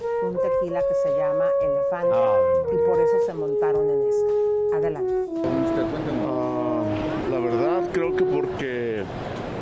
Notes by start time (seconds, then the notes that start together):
0.00 A#4
0.34 C5
0.68 C#5
1.99 C5
2.64 A#4
3.34 G#4
4.95 F#4
5.26 E4
5.96 D#4
7.28 F4
7.90 F#4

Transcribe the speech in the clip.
un tequila que se llama Elefante y por eso se montaron en esta. Adelante. Ah, la verdad, creo que porque